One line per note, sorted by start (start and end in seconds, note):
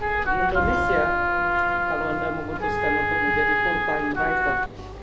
0.00 0.25 G#4
0.25 0.51 F#4
0.53 2.60 F4
2.60 4.14 G#4
4.14 4.66 F#4